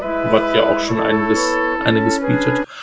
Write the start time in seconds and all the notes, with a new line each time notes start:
0.00 G#3 E4 B4 E5
0.87 A3 A4 C#5
1.33 B3
1.75 C#4 A4
2.19 D4 G#4 B4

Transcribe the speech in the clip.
was ja auch schon einiges, einiges bietet.